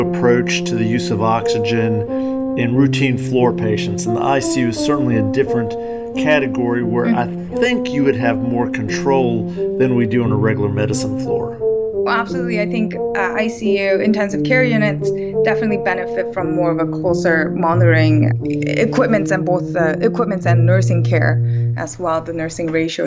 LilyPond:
\new Staff \with { instrumentName = "tuba" } { \time 4/4 \tempo 4 = 88 f2 ais4 c'4 | c4 f4 f'8 e'8 d'8 c'8 | ais4 c'4 f4 b4 | c'4 f4 g4 c4 |
c'8 ais8 a8 g8 f4 ais4 | g4 d4 g8 a8 ais4 | dis4 f4 ais,4 d4 | dis4 f4 ais,2 | }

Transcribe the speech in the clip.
approach to the use of oxygen in routine floor patients? And the ICU is certainly a different category where mm-hmm. I think you would have more control than we do on a regular medicine floor. Well, absolutely. I think uh, ICU intensive care units definitely benefit from more of a closer monitoring equipments and both the equipments and nursing care as well. The nursing ratio